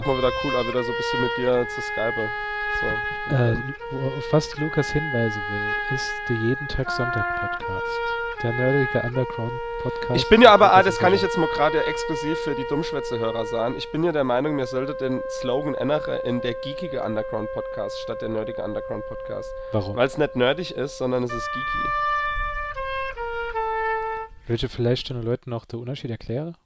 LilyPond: \new Staff \with { instrumentName = "oboe" } { \time 4/4 \tempo 4 = 79 c''4 ais'4 gis'2~ | gis'4 ais'4 gis'2~ | gis'4 f'4 ais'4 gis'4 | ais'1~ |
ais'2. c''4~ | c''1~ | c''1 | d''2 c''8 ais'8 a'4 | }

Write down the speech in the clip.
gerade mal wieder cool, auch wieder so ein bisschen mit dir zu skype. So. Äh, auf was Lukas hinweisen will, ist der Jeden Tag Sonntag Podcast. Der nerdige Underground Podcast. Ich bin ja aber, ah, das kann ich jetzt mal gerade exklusiv für die Dummschwätze-Hörer sagen. Ich bin ja der Meinung, mir sollte den Slogan ändern in der geekige Underground Podcast statt der nerdige Underground Podcast. Warum? Weil es nicht nerdig ist, sondern es ist geeky. Du vielleicht den Leuten noch den Unterschied erklären?